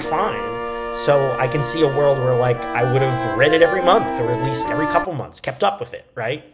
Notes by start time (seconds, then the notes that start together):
0.00 A#3 F4 D5 A#5
2.55 E4 G5
2.77 D4
2.96 E4 C5
3.37 A3 F4 F5
3.58 A#3 D5 G5
3.76 C4 E4 C5
4.02 A#4
4.21 C#4 A4 A5
4.64 D4 F4 D5